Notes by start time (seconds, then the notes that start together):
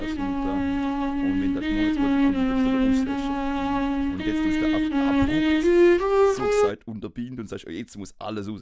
0.00 D#4
0.16 C#4
1.61 D#4
1.96 C#4
2.33 C4
3.06 C#4
4.19 D#4
4.91 C#4
5.27 D#4
5.62 F4
5.99 G4
6.39 G#4